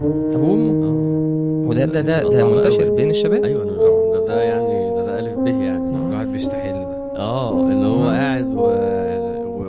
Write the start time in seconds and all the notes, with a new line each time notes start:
0.00 D#3
2.18 G#3
3.75 A3
4.29 A#3
5.35 C4
6.43 C#4
7.51 C4
8.55 A#3